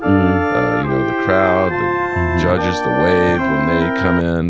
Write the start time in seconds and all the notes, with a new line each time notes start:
0.00 D4 A4 D5 F5
0.83 E4 G4 C5 G5
1.68 F4 A5
2.11 E4
2.53 A#3 D4 D5 G5
3.37 C4 E4 C5
3.81 A#4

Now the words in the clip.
hmm Uh, you know, the crowd, the hmm judges, the wave when they come in,